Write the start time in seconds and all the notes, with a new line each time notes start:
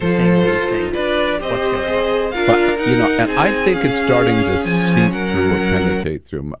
0.00 F3 F4 A4 C5
0.46 F4
0.70 D#4
0.93 D4 B4 D5
1.38 C4 G4 C5 D#5
1.86 G#4
2.30 D4 F4 A#4 F5
2.76 D#4 F#5
3.25 C4 G#4 G#5
3.72 C#4 F5
4.64 F3 G#5
5.10 F#3 A#4 F#5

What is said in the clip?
He's saying all these things. What's going on? But you know, and I think it's starting to seep through or penetrate through.